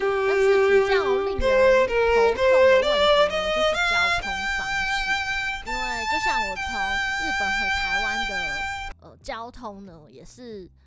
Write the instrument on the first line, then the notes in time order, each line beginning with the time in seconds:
violin
0.00 G4
1.40 C5
1.87 A#4
2.36 C5
2.82 D5
3.29 D#5
3.74 F5
4.21 G5
5.66 A5
6.55 G5